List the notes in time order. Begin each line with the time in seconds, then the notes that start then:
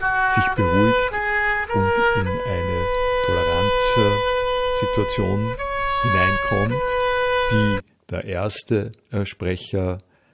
0.00 F#4
0.57 B4
1.11 G#4
1.68 A#4
2.25 B4
5.58 C#5
6.69 B4